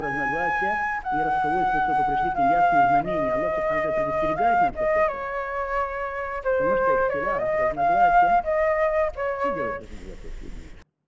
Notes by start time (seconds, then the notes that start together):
0.00 G#5
1.03 F#5
2.35 F5
3.03 D#5
4.35 F5
4.75 D#5
5.08 C#5
6.44 C5
7.09 C#5
7.39 D#5
7.76 F5
8.43 D#5
9.15 C#5